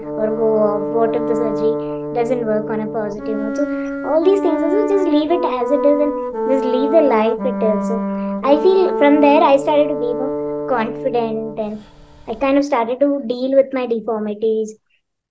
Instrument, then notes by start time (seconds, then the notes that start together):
bassoon
0.00 D3
3.16 C#4
4.20 D4
5.27 B3
6.32 A3
7.37 G3
8.42 A3
9.47 D3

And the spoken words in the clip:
or go off? What if the surgery doesn't work on a positive note? So all these things, so just leave it as it is and just leave the life it is. So I feel from there I started to be more confident and I kind of started to deal with my deformities.